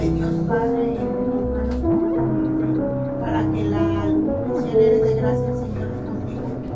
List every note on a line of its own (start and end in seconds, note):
0.00 0.48 E3
0.49 0.97 A#3
0.97 1.82 B3
1.82 2.27 E4
2.27 2.75 D#4
2.77 3.26 C#4
3.26 3.74 D#4
3.75 3.99 E4
3.99 4.23 D#4
4.25 4.46 C#4
4.46 4.70 B3
4.71 5.19 A3
5.20 5.68 B3